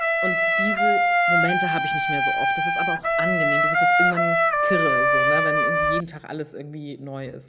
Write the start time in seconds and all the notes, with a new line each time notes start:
0.00 E5
0.76 F5
1.48 G5
3.03 E5
3.74 F5
4.16 E5
4.51 D5